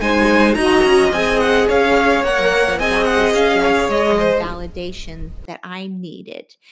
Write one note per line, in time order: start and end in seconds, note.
0.00 0.55 G#3
0.00 0.57 D#4
0.00 0.57 C5
0.00 0.54 G#5
0.54 0.83 D#4
0.54 1.13 F#4
0.54 1.68 D#5
0.54 1.09 A#5
0.83 1.11 C#4
1.12 1.67 C4
1.12 2.24 G#4
1.12 1.39 G#5
1.39 1.67 F#5
1.68 2.23 C#4
1.68 2.78 C#5
1.68 2.24 F5
2.23 2.79 A#3
2.23 2.78 A#4
2.23 2.79 F#5
2.78 3.33 C4
2.78 4.45 G#4
2.78 3.61 D#5
2.78 3.04 G#5
3.04 3.32 F#5
3.33 3.88 C#4
3.33 3.90 F5
3.61 4.17 C#5
3.88 4.43 G#3
3.88 4.45 D#5
4.18 4.45 C5